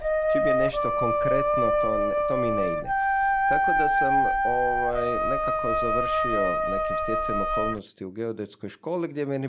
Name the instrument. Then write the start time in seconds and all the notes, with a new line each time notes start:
flute
0.00 D#5
0.72 D5
2.83 G5
4.93 D#5